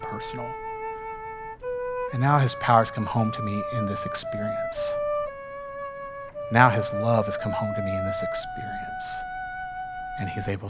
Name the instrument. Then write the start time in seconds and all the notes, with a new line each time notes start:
flute
0.00 A4
1.61 B4
2.08 C#5
3.15 D5
4.22 E5
4.75 D5
5.26 C#5
6.33 D5
7.38 E5
8.40 F#5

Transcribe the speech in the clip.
personal. And now his power has come home to me in this experience. Now his love has come home to me in this experience and he's able